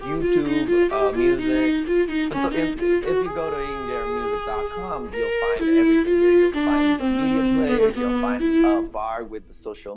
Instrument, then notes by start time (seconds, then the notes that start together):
viola
0.00 G4
0.21 F4
0.46 D#4
0.67 F4
0.90 G4
1.15 F4
1.38 D#4
1.87 F4
2.08 D#4
2.32 C#4
2.51 D#4
2.79 F4
3.03 F#4
3.25 G#4
5.12 A#4
5.60 E4
6.06 F4
6.53 D4
6.98 C4
7.67 B3
7.78 A3
7.95 B3
8.39 E4